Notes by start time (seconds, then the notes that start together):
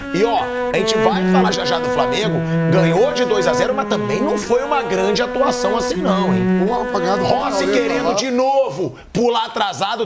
0.00 C#4
0.38 B3
0.74 A3
1.11 F#3
1.46 B3
2.23 E3
2.97 B3
3.68 G#3
4.44 A#3
5.19 B3
5.94 F#3
6.68 B3
7.41 C#4